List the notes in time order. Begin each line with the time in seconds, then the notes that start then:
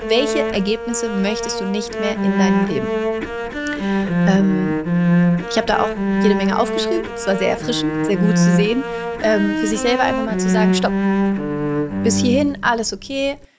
0.00 A3
0.55 A#3
1.91 A3
2.15 G3
2.67 A3
3.24 A#3
3.53 D4
3.79 G3
4.08 F3
4.37 D#3
4.85 F3
5.40 A#3
5.69 A3
5.96 G3
6.49 A3
7.06 A#3
7.60 D#3
8.13 F3
8.65 A#3
9.21 D#4
9.74 C4
10.28 F#3
10.82 G3
11.37 D3
11.90 G2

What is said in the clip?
Welche Ergebnisse möchtest du nicht mehr in deinem Leben? Ähm, ich habe da auch jede Menge aufgeschrieben. Es war sehr erfrischend, sehr gut zu sehen. Ähm, für sich selber einfach mal zu sagen, stopp. Bis hierhin alles okay.